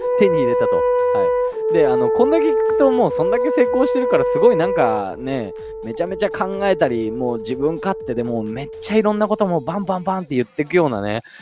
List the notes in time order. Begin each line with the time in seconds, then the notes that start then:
0.00 B4
1.53 A4
3.05 B4
5.08 A4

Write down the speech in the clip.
手に入れたと。はい。で、あの、こんだけ聞くともうそんだけ成功してるからすごいなんかね、めちゃめちゃ考えたり、もう自分勝手でもうめっちゃいろんなこともバンバンバンって言ってくようなね、